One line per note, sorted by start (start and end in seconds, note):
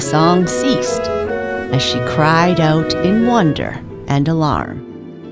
0.00 0.42 C#3
0.00 0.40 E4
0.00 0.41 G#4
0.00 0.43 C#5
0.40 0.86 B3
0.40 0.83 F#4
0.40 1.23 B4
0.40 0.84 D#5
0.84 1.07 A#3
0.84 1.27 G#4
0.84 1.26 E5
1.07 1.26 G#3
1.23 1.68 A#3
1.23 2.33 F#4
1.23 1.65 C#5
1.23 1.68 F#5
1.68 1.90 B3
1.68 2.52 B4
1.68 2.32 D#5
1.93 2.31 B2
2.31 2.74 C#3
2.31 2.74 E4
2.31 2.75 E5
2.54 2.75 A#4
2.74 2.96 D#3
2.74 3.34 F#4
2.74 3.17 B4
2.74 3.18 D#5
2.96 3.17 E3
3.17 3.61 F#3
3.17 3.59 A#4
3.17 3.60 C#5
3.34 3.55 D#4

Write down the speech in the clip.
song ceased as she cried out in wonder and alarm,